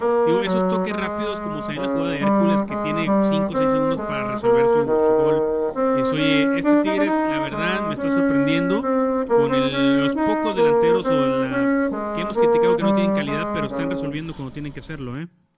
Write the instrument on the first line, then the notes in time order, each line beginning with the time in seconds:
bassoon
0.00 A#3
0.45 F#3
0.88 G#3
1.74 C#3
2.20 G3
2.68 G#3
3.05 G3
3.52 C4
3.96 G#3
4.42 A#3
4.85 D#3
5.74 C4
6.15 C#4
6.63 D4
6.85 D#4
6.96 D4
7.05 D#4
7.51 G#3
7.96 C#4
8.81 C4
9.29 A#3
9.47 C4
9.70 C#4
10.15 D#4
10.55 A#3
11.03 C4
11.50 C#4
11.90 G#3
12.34 A#3
12.80 G3
13.26 G#3
13.68 C#3